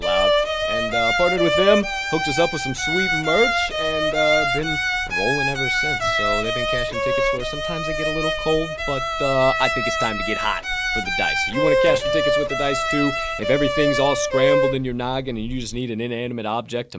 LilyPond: \new Staff \with { instrumentName = "violin" } { \time 4/4 \tempo 4 = 130 d''4 dis''4 f''4 d''4 | g''2 fis''4 f''4 | dis''4 f''4 fis''4 gis''4 | fis''4 e''4 dis''4 cis''4 |
dis''2. e''4~ | e''2. fis''4 | g''4 c''4 d''4 e''4~ | e''4 d''2 c''4 | }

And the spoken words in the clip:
loud. And uh, partnered with them, hooked us up with some sweet merch, and uh, been rolling ever since. So they've been cashing tickets for us. Sometimes they get a little cold, but uh, I think it's time to get hot for the dice. So you want to cash some tickets with the dice too. If everything's all scrambled in your noggin and you just need an inanimate object to